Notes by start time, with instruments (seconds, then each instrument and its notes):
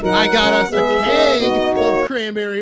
0.00 tuba F#3, horn D#4, saxophone A#4, violin F#5
0.39 horn C#4
0.68 tuba G#3, horn B3, saxophone G#4, violin E5
1.03 tuba A#3, horn C#4
1.36 tuba B3, horn D#4, saxophone F#4, violin D#5
1.75 tuba A#3, violin C#5